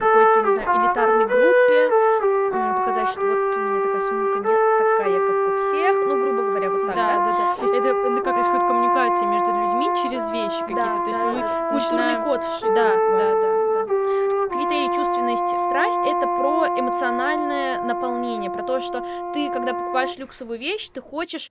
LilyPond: \new Staff \with { instrumentName = "trombone" } { \time 4/4 \tempo 4 = 95 a'8. g'16 f'8 a'8 b'4 a'8 g'8 | fis'4 g'2 a'4 | g'2. f'4 | g'4 f'2. |
e'4 f'4 e'2 | a'2 g'4 f'4~ | f'1~ | f'1 | }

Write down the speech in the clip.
какой-то, не знаю, элитарной группе, показать, что вот у меня такая сумка не такая, как у всех. Ну, грубо говоря, вот так, да? да, да, да. есть- Это, это как происходит коммуникация между людьми через вещи какие-то. Да, То есть да, мы да, да. Культурный начинаем- код вшит. Да, буквально. да, да, да. Критерий чувственность, страсть— это про эмоциональное наполнение, про то, что ты, когда покупаешь люксовую вещь, ты хочешь